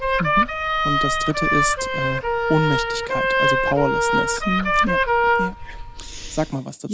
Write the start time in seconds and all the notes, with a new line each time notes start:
0.00 C5
0.23 D5
0.47 D#5
1.33 D5
1.77 C5
2.23 A#4
3.08 C5
3.76 A#4
4.40 D#5
4.64 D5
4.86 C5
5.06 A#4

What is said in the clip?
Mhm. Und das dritte ist äh, Ohnmächtigkeit, also Powerlessness. Mhm. Ja, ja. Sag mal was dazu.